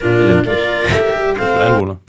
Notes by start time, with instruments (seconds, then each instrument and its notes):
0.00 tuba A#2, cello D4, viola F4, clarinet A#4
0.45 tuba A#3, cello F4, viola A#4, clarinet D5
0.89 tuba A3, cello G4, clarinet E5
1.14 tuba G3
1.34 tuba A3, cello C4, viola C5, clarinet F5